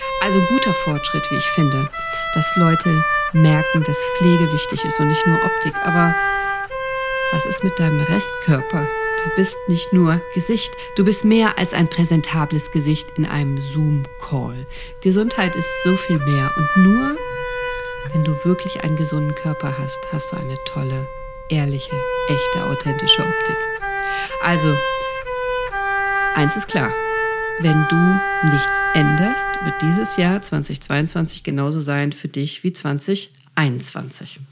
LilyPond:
\new Staff \with { instrumentName = "oboe" } { \time 4/4 \tempo 4 = 63 c''4 d''4 e''4 d''8 c''8 | b'4 a'4 g'4 c''4 | b'4 a'4 b'2~ | b'1 |
c''4 d''4 b'4 c''4~ | c''2. b'4 | a'4 g'8 c''4 b'8 g'4 | a'4 g'2. | }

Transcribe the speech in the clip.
Also guter Fortschritt, wie ich finde, dass Leute merken, dass Pflege wichtig ist und nicht nur Optik. Aber was ist mit deinem Restkörper? Du bist nicht nur Gesicht, du bist mehr als ein präsentables Gesicht in einem Zoom-Call. Gesundheit ist so viel mehr und nur wenn du wirklich einen gesunden Körper hast, hast du eine tolle, ehrliche, echte, authentische Optik. Also, eins ist klar, wenn du nichts änderst, wird dieses Jahr 2022 genauso sein für dich wie 2021.